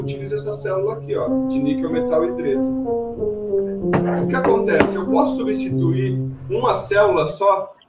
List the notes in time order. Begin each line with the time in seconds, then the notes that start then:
0.00 C#3
1.26 C4
1.90 B3
2.53 C4
2.84 A#3
3.18 G#3
3.49 G3
3.81 F3
4.43 G3
5.06 C4
5.69 C3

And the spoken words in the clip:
utilizam essa célula aqui, ó, de níquel metal hidreto. O que acontece? Eu posso substituir uma célula só